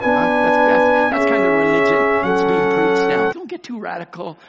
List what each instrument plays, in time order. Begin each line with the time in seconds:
0.00 tuba B3, trombone D4, horn B4, trumpet G#5
1.10 tuba C#4, trombone C#4, horn G#4, trumpet E5
2.23 tuba F#3, horn A4, trumpet F#5